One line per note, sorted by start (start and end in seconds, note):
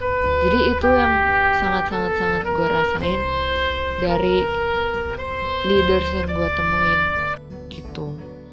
0.00 0.81 B4
0.81 1.90 G4
1.90 2.44 A4
2.44 2.99 A#4
3.00 4.08 C5
4.08 5.17 A#4
5.18 6.27 C5
6.27 7.36 D5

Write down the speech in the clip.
Jadi itu yang sangat-sangat sangat gue rasain dari leaders yang gue temuin gitu.